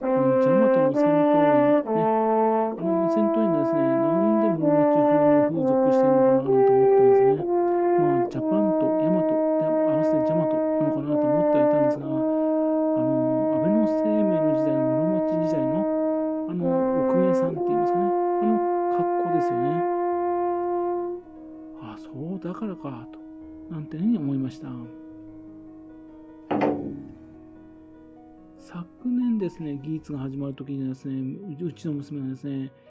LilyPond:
\new Staff \with { instrumentName = "horn" } { \time 4/4 \tempo 4 = 65 c'4 d'4 a4 e'4~ | e'4 d'4 c'4 g'4 | f'4 dis'2. | d'4 dis'2.~ |
dis'2 c'4 f'4~ | f'2. dis'4~ | dis'1~ | dis'1 | }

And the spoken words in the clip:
あの、ジャマトの戦闘員、ね。あの、戦闘員がですね、なんで室町風の風俗してんのかななんて思ったんですね。まあ、ジャパンとヤマトで合わせてジャマトなのかなと思ってはいたんですが、あの、安倍の生命の時代の室町時代の、あの、奥下さんって言いますかね。あの格好ですよね。あ、そうだからか、と、なんてね、思いました。昨年ですね、技術が始まるときにですね、うちの娘がですね、